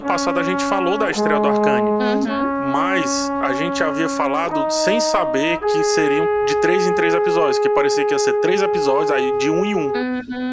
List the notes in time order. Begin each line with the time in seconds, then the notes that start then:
0.00 C#4
1.15 G#3
2.25 C#4
4.50 D#4
5.61 G#4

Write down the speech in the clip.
passada a gente falou da estreia do Arcane. Uhum. Mas a gente havia falado sem saber que seriam de três em três episódios, que parecia que ia ser três episódios, aí de um em um. Uhum.